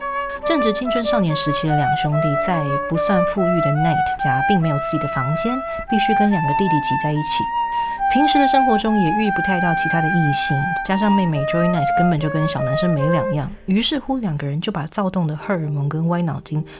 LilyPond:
\new Staff \with { instrumentName = "flute" } { \time 4/4 \tempo 4 = 143 cis''4 d''4 e''8 d''8 cis''4 | fis''4 e''4 cis''4 d''4 | e''4 fis''4 g''4 e''4~ | e''2 g''4 a''4~ |
a''4 ais''2 g''4~ | g''4 gis''4 g''2~ | g''2 ais''4 dis''4 | f''4 cis''4 dis''4 c''4 | }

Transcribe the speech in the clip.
正值青春少年时期的两兄弟，在不算富裕的 Night 家，并没有自己的房间，必须跟两个弟弟挤在一起。平时的生活中也遇不太到其他的异性，加上妹妹 Joy Night 根本就跟小男生没两样，于是乎两个人就把躁动的荷尔蒙跟歪脑筋